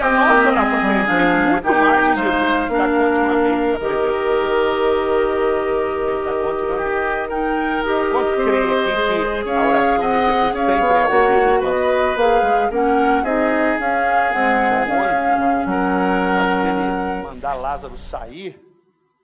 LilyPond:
<<
  \new Staff \with { instrumentName = "flute" } { \time 4/4 \tempo 4 = 111 dis''2 f''4 g''4 | f''2. dis''4~ | dis''1~ | dis''4. g''4 dis''4.~ |
dis''4. f''4 fis''4 f''8~ | f''8 fis''4 dis''4 f''4 fis''8~ | fis''8 dis''4 f''4 fis''4 f''8~ | f''4 fis''2. | }
  \new Staff \with { instrumentName = "oboe" } { \time 4/4 g'4 gis'2 g'4 | c''4 ais'2.~ | ais'1~ | ais'8 g'4 ais'2 c''8~ |
c''4. cis''4 dis''4 cis''8~ | cis''4. b'2 ais'8~ | ais'8 gis'2.~ gis'8~ | gis'4 ais'2. | }
  \new Staff \with { instrumentName = "clarinet" } { \time 4/4 c'2 d'4 dis'4~ | dis'4 d'2 g'4~ | g'1~ | g'4. dis'4 g'4.~ |
g'8 gis'2.~ gis'8~ | gis'8 fis'2 gis'4 cis'8~ | cis'8 dis'4 cis'4 gis4 cis'8~ | cis'1 | }
  \new Staff \with { instrumentName = "bassoon" } { \time 4/4 c'8 ais8 gis8 g8 f4 dis4 | gis4 ais2 dis4~ | dis1~ | dis2~ dis8 dis'4 c'8~ |
c'8 gis4 cis'4 c'4 cis'8 | b8 ais4 b4 ais8 gis8 ais8~ | ais8 c'4 cis'4 c'4 cis'8~ | cis'8 cis8 fis2. | }
>>